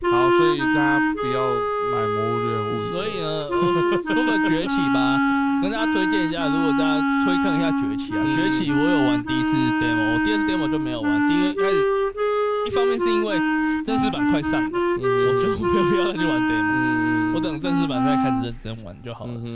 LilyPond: \new Staff \with { instrumentName = "clarinet" } { \time 4/4 \tempo 4 = 104 f'4 dis'4 gis'2~ | gis'2 f'4 dis'4 | cis'2 dis'4 cis'4~ | cis'2 dis'4 d'4 |
dis'2. d'4 | g'4 gis'4 g'8 f'8 dis'4 | c'8 d'8 dis'8 f'8 g'4 f'4 | dis'2~ dis'8 cis'8 c'4 | }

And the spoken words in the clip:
好，所以大家不要买《魔物猎人物语》。所以呢，呃 说说个崛起吧，跟大家推荐一下。如果大家推坑一下崛起啊，嗯崛起我有玩第一次 demo，我第二次 demo 就没有玩。第一个一开始一方面是因为 正式版快上了，嗯哼，我觉得我没有必要再去玩 demo，、嗯嗯，我等正式版再开始认真玩就好了。